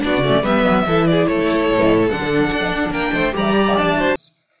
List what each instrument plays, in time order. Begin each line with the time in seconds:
0.00 cello B3, viola D4, violin F#4 D5
0.23 cello A3, viola C#4
0.42 cello G3, viola B3, violin B4 E5
0.62 cello F#3
0.85 cello E3, viola E4, violin A4
1.06 violin G#4 D5
1.26 cello A3, violin A4 C#5
1.69 cello A2
2.09 cello D3, viola D4, violin F#5
2.52 cello D4
2.90 cello A#3, violin A#4 G5
3.12 cello A3, violin C5
3.32 cello G3, viola G4, violin D5 A#5
3.77 cello D4, violin A5
3.97 viola F#4, violin C5